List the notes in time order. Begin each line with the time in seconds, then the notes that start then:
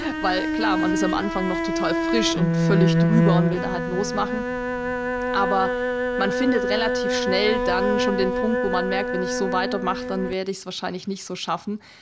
0.00 D#4
1.20 E4
2.35 E3
3.55 B3